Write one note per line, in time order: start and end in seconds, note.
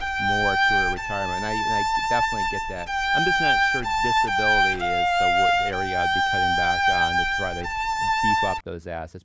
0.00 0.95 G5
0.97 2.86 A5
2.86 3.81 G5
3.84 4.27 A5
4.27 4.74 G5
4.79 5.72 F5
5.72 7.62 G5
7.63 8.58 A5